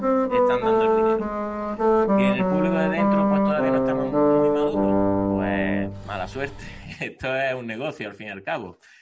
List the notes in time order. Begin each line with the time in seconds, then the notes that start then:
0.00 C4
0.28 B3
0.60 A3
1.18 G#3
1.77 A3
2.06 G3
2.37 F#3
2.95 G3
3.55 C3
4.11 D3
4.72 G2